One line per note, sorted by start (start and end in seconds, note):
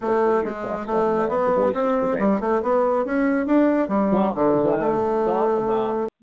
0.01 0.44 A3
0.44 0.86 G#3
0.86 1.28 A3
1.28 1.72 B3
1.74 2.17 C4
2.18 2.40 G3
2.40 2.62 A3
2.62 3.05 B3
3.05 3.46 C#4
3.46 3.88 D4
3.88 4.31 G3
4.34 4.78 D3
4.79 6.08 A3